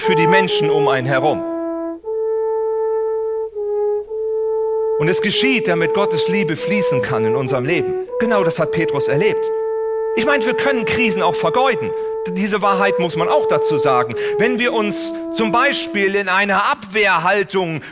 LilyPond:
\new Staff \with { instrumentName = "horn" } { \time 4/4 \tempo 4 = 119 a'4 gis'4 e'2 | a'2. gis'4 | a'2~ a'8 gis'8 a'4~ | a'4 b'4 a'8. g'16 fis'4 |
b'4 a'2.~ | a'1~ | a'4 b'4 a'2 | gis'4 e'2. | }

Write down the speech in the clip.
für die Menschen um einen herum. Und es geschieht, damit Gottes Liebe fließen kann in unserem Leben. Genau das hat Petrus erlebt. Ich meine, wir können Krisen auch vergeuden. Diese Wahrheit muss man auch dazu sagen. Wenn wir uns zum Beispiel in einer Abwehrhaltung